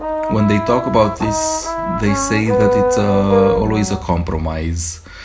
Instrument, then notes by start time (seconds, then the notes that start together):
trombone
0.00 D#4
0.37 E4
1.23 D#4
1.63 E4
2.04 C#4
2.46 B3
3.27 A#3
3.63 F#3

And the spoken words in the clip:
when they talk about this, they say that it's uh, always a compromise.